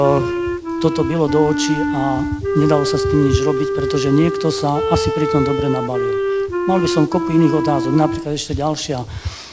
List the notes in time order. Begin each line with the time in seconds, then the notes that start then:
0.00 F4
0.61 E4
1.24 D4
2.41 G4
4.72 A4
5.90 G4
6.49 F4
7.08 E4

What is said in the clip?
toto bylo do očí a nedalo sa s tým nič robiť, pretože niekto sa asi pri tom dobre nabalil. Mal by som kopu iných otázok, napríklad ešte ďalšia. E,